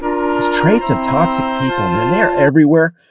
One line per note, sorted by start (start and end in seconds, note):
0.00 0.81 D4
0.00 0.84 F4
0.00 0.80 A#4
0.00 1.68 A#5
0.80 1.65 C4
0.80 1.64 E4
0.80 2.46 C5
1.65 2.49 F4
1.65 2.49 A5